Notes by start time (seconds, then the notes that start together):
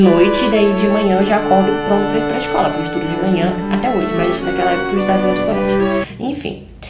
0.00 G#3 E4 B4 D5
0.54 A3 A4 C#5
1.11 D3 D4 F#5
3.05 E3
3.31 F#3
3.60 G3
3.84 A3 E5
4.13 C#4 G4
4.40 A#3 F#4 F#5
4.95 B3 D4 D5
5.49 G3 G4 B4
5.77 E4 C#5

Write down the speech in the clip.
noite, e daí de manhã eu já acordo pronto pra ir pra escola, porque eu estudo de manhã até hoje, mas naquela época eu estudava em outro colégio. Enfim,